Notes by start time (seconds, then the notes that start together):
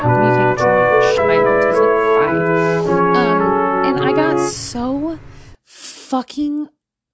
0.00 B2 D4 F#4
0.06 B4
0.56 B3 F#4 B4 D5
0.90 A3
1.16 G#3 E4 E5
1.44 D5
1.72 A3 C#5
2.03 A4
2.26 E3 G#4 B4
2.84 F3 C#4 C#5
3.39 F#3 A4
3.70 F#4
3.95 C#3 G#4
4.27 F4